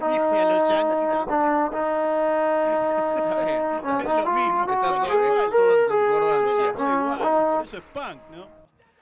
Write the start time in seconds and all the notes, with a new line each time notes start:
0.00 D#4
1.29 D4
1.72 D#4
3.83 C#4
4.04 D#4
4.25 F4
4.67 F#4
5.09 G#4
5.51 A#4
5.89 G#4
6.77 C#4
7.23 D#4